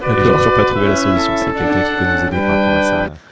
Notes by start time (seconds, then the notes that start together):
0.00 B3 F#4 B4 D5
0.74 C#4 E4 E5
1.16 A4
1.53 D4 F#5
1.93 C#4
2.31 G3 D4 B4 G5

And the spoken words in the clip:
Et j'ai toujours pas trouvé la solution. C'est quelqu'un qui peut nous aider par rapport à ça.